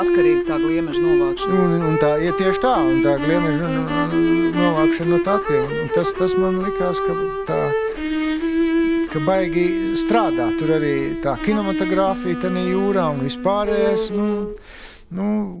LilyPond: \new Staff \with { instrumentName = "viola" } { \time 4/4 \tempo 4 = 132 f'4 e'4 f'4 g'4 | a'4 g'4 e'4 d'4 | c'8 d'8 e'4 d'8 e'8 f'8 g'8 | a'8 ais'8 a'16 g'16 fis'4 g'4.~ |
g'8 a'4 dis'4 e'4. | dis'8 e'2.~ e'8~ | e'4 dis'16 cis'16 dis'4 b4.~ | b2 a4 gis4 | }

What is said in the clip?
atkarīgi tā gliemeža novākšana. Un, un tā ir tieši tā, un tā gliemeža novākšana no tā atkarīga. Un, un tas, tas man likās, ka tā, ka baigi strādā. Tur arī tā kinematogrāfija tajā jūrā un vispārējais. Nu, nu,